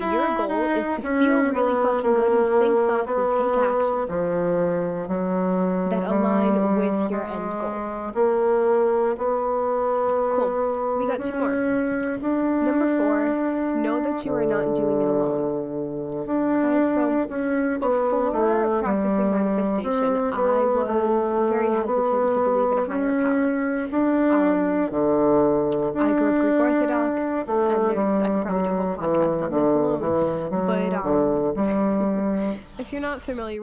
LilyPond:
\new Staff \with { instrumentName = "bassoon" } { \time 4/4 \tempo 4 = 59 e'8 dis'8 cis'8 b8 ais4 b4 | f4 fis4 g4 gis4 | ais4 b2 cis'4 | d'2 d2 |
d'4 cis'8 b8 a8 g4 c'8 | b8 a4 b4 cis'4 d'8~ | d'8 d4 d'4. a8 g8 | fis8 e8 d8 e8 fis8 d8 g4 | }